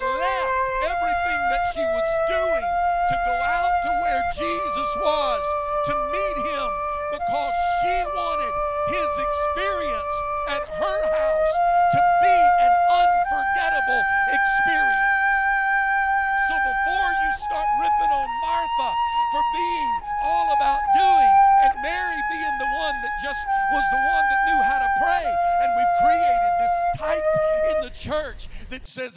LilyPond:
\new Staff \with { instrumentName = "flute" } { \time 4/4 \tempo 4 = 69 c''4 f''4 e''4 f''4~ | f''4 d''2.~ | d''16 f''4 d''2~ d''8.~ | d''16 dis''4 f''2 g''8.~ |
g''1 | gis''4 ais''2 gis''4 | g''4 gis''2 g''4~ | g''4 f''2 dis''4 | }